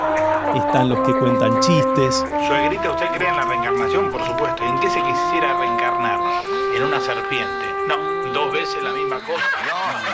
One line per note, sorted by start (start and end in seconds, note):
0.00 0.42 D#4
0.42 0.88 D4
0.93 2.30 C4
2.30 2.74 D4
2.74 3.20 E4
3.21 3.66 F4
3.66 4.12 G4
4.15 4.59 E4
4.59 6.44 F4
6.44 9.20 G4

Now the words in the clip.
Están los que cuentan chistes. Suegrita, ¿usted cree en la reencarnación? Por supuesto. ¿En qué se quisiera reencarnar? En una serpiente. No, dos veces la misma cosa.